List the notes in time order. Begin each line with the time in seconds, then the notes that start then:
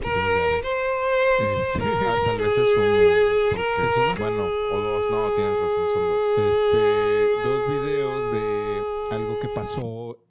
0.02 A#4
0.62 C5
1.79 A#4
2.38 G#4
3.56 A#4
4.17 G#4